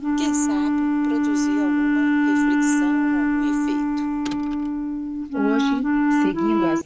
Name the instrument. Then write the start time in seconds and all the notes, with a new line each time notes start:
clarinet
0.00 D4
5.29 C#4
5.80 D4
6.32 E4